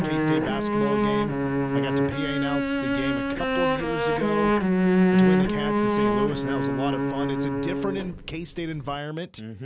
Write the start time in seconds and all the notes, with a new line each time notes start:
0.00 D#3
0.46 G#3
1.28 C#3
2.11 C#4
3.38 C4
3.79 A#3
4.20 G#3
4.61 F#3
5.46 G#3
6.31 C#3